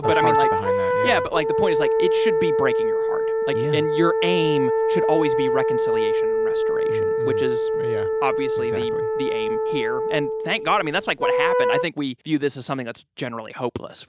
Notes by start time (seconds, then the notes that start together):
0.02 A4
0.64 B4
1.32 A4
11.19 B4